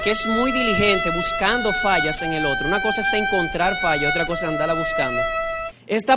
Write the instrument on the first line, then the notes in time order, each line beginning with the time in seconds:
violin
0.00 E5
1.45 F#5
2.18 G5
3.57 F#5
4.31 E5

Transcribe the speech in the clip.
que es muy diligente buscando fallas en el otro, una cosa es encontrar fallas, otra cosa es andarla buscando. Esta